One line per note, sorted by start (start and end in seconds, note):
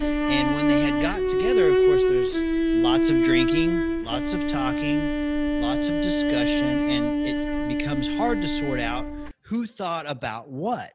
0.00 1.14 D4
1.14 2.31 F#4
2.32 4.07 E4
4.09 9.31 D4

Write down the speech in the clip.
And when they had got together, of course, there's lots of drinking, lots of talking, lots of discussion, and it becomes hard to sort out who thought about what.